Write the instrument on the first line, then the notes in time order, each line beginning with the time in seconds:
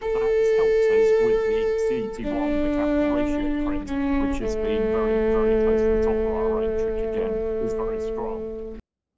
viola
0.01 A4
2.21 D4
3.86 C#4
4.40 A3